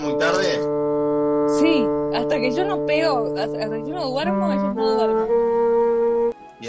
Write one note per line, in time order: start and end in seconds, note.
0.00 4.21 D3
4.22 4.74 G3
4.74 5.27 A3
5.27 6.32 A#3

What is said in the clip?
muy tarde? Sí, hasta que yo no pego, hasta que yo no duermo, ellos no duermen. Y